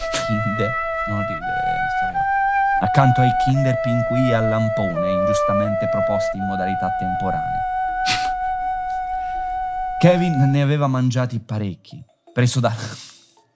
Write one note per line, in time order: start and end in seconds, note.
0.00 1.41 E5
1.41 2.11 F#5
2.13 2.80 G5
2.80 3.51 F#5
3.53 4.94 E5
4.94 5.64 D5
5.64 6.33 E5
6.33 10.55 F#5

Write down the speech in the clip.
Kinder. Non ridere, è una storia. Accanto ai Kinder Pinqui al lampone, ingiustamente proposti in modalità temporanea. Kevin ne aveva mangiati parecchi, preso, da...